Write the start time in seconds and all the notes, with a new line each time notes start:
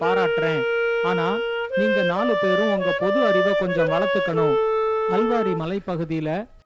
0.00 A#4
1.70 C5
2.15 D5
2.78 C#5
2.99 D5
3.66 C#5
3.76 B4
3.88 C#5
4.33 A4